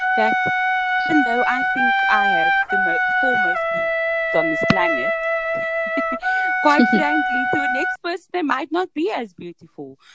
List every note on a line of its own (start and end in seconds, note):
0.00 1.76 F#5
1.76 2.64 G5
2.68 3.54 F#5
3.54 6.19 E5
6.21 7.96 F#5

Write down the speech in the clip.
that even though I think I have the mo- foremost beauty on this planet, quite frankly, to a next person, they might not be as beautiful.